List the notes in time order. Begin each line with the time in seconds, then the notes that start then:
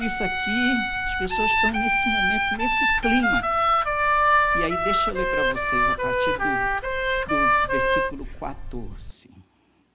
0.00 F#5
1.29 A5
1.73 G5
2.58 A5
3.02 G5
3.22 F5
3.42 E5
3.85 D5
4.69 E5
5.14 C5
5.54 D5
5.98 B4
6.38 G4
6.82 C5
7.28 D5
7.68 C5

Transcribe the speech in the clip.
isso aqui, as pessoas estão nesse momento, nesse clímax. E aí, deixa eu ler para vocês a partir do, do versículo 14.